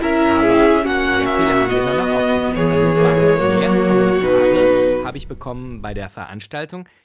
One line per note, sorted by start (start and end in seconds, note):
0.00 0.85 C#4
0.00 0.82 E4
0.00 0.42 A#4
0.00 0.86 E5
0.42 0.84 G#4
0.82 1.70 A#3
0.82 1.67 C#4
0.82 2.54 F#4
0.82 1.25 F#5
1.25 1.68 E5
1.68 2.96 B3
1.68 2.55 B3
1.68 2.53 D#5
2.55 3.39 E3
2.55 3.38 G#4
2.55 4.22 C#5
2.96 3.17 A#3
3.18 3.36 G#3
3.36 4.19 F#3
3.36 4.21 A#3
3.36 5.07 F#4
4.19 5.04 B2
4.19 5.06 D#4
4.19 5.07 B4